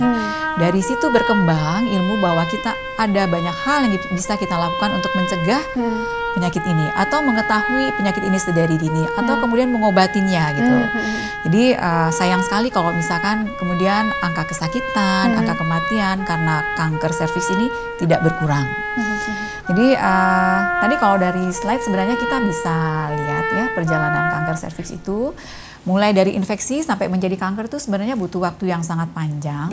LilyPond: \new Staff \with { instrumentName = "oboe" } { \time 4/4 \tempo 4 = 78 dis'4 ais'4 c''2 | cis''4. c''2 ais'8~ | ais'8 gis'2. ais'8~ | ais'8 gis'2. ais'8~ |
ais'8 gis'4 cis''4. c''4 | cis''4 gis'4 ais'4. fis'8 | gis'4. fis'8 f'2 | ais'2 a'4 f'4 | }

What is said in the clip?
Hmm. Dari situ berkembang ilmu bahwa kita ada banyak hal yang bisa kita lakukan untuk mencegah hmm penyakit ini atau mengetahui penyakit ini sedari dini atau hmm. kemudian mengobatinya gitu. Hmm. hmm, hmm. Jadi uh, sayang sekali kalau misalkan kemudian angka kesakitan, hmm. angka kematian karena kanker serviks ini tidak berkurang. Hmm. Jadi uh, tadi kalau dari slide sebenarnya kita bisa lihat ya perjalanan kanker serviks itu mulai dari infeksi sampai menjadi kanker itu sebenarnya butuh waktu yang sangat panjang.